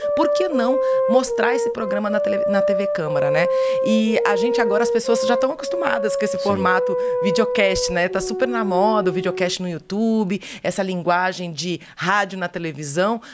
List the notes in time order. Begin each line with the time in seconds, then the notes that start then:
0.00 D5
0.51 C5
1.26 A#4
1.77 C5
2.04 D5
3.04 C5
4.05 A#4
5.03 C5
5.56 C#5
6.56 B4
8.06 F#4